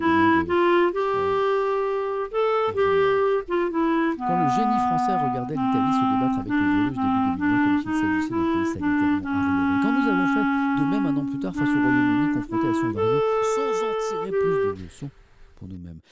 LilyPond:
\new Staff \with { instrumentName = "clarinet" } { \time 4/4 \tempo 4 = 130 e'4 f'4 g'2~ | g'4 a'4 g'4. f'8 | e'4 b2. | c'2 d'4 c'4 |
d'4 dis'4 e'4 d'4 | cis'1~ | cis'4 d'2 e'4 | a'2. g'4 | }